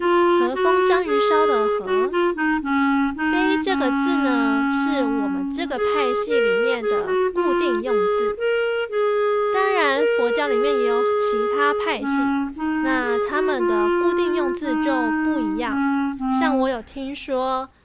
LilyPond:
\new Staff \with { instrumentName = "clarinet" } { \time 4/4 \tempo 4 = 115 f'4 fis'4 gis'4. fis'8 | f'8 dis'8 cis'4 dis'4 cis'4~ | cis'2. gis'4 | ais'4 gis'8 fis'8 f'4 gis'4 |
ais'4 gis'2 ais'4 | gis'2. cis'4 | dis'4 gis'8 fis'8 f'2 | dis'2 cis'4 c'4 | }